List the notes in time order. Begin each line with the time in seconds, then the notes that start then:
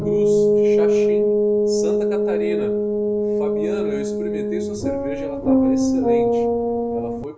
0.00 G#3
4.82 C#4
5.45 C4
6.01 A#3